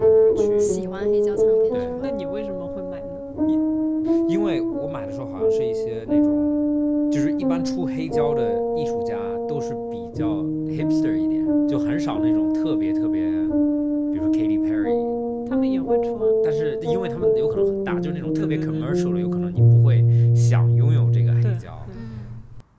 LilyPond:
\new Staff \with { instrumentName = "tuba" } { \time 4/4 \tempo 4 = 89 a8 gis8 fis8 gis8 a8 b8 cis'4~ | cis'4 dis'4 e'4 cis'4 | a4 d'2 c'4 | ais2. dis4 |
dis'4 d'4 dis'2 | d'4 dis'4 ais4 c'8 ais8 | a4 ais8 a8 g8 f8 dis4 | f4 ais,2. | }